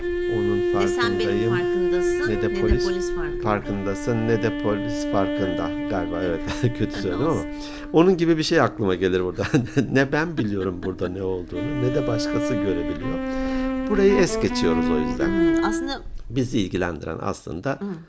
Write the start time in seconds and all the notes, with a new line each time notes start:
0.00 F4
3.63 D4
7.94 D#4
11.54 D4
13.01 C4
14.07 B3
14.28 A3
14.48 B3
15.19 E4